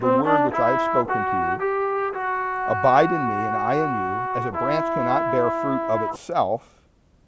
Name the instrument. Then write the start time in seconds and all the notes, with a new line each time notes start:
trombone
0.01 C4
0.24 D4
0.52 E4
1.09 F#4
1.59 G4
2.13 F#4
4.53 E4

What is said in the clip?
the word which I have spoken to you. Abide in me, and I in you, as a branch cannot bear fruit of itself